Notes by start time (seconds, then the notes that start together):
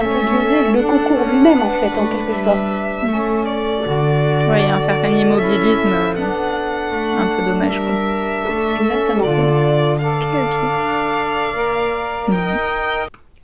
0.00 A3 C#4 A4 E5
0.75 D4 F#5
1.15 C#4
1.52 B3 B4
1.93 A3
2.30 G3 E5
3.07 A3 C#4 A4
3.45 D5
3.84 D3 F#4
5.36 C#4 E4 E5
6.15 B3 D4 F#5
6.90 A3
7.68 G3 A#4 E5
8.46 A3 A4
8.85 C#4
9.22 D3 F4 D5
9.98 A4 D5 F5
10.76 D4
11.53 A#3 A#4
12.31 D#4 D#5 G5